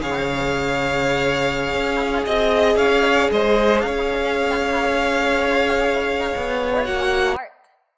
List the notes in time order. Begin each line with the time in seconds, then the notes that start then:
0.00 C#3 G#4 C#5 F5
1.73 C#4
2.25 C4 D#5
2.76 C#4 C#5 F5
3.31 G#3 C5 D#5
3.80 C#4 C#5 F5
6.36 B3
6.84 A#3 F#4 F#5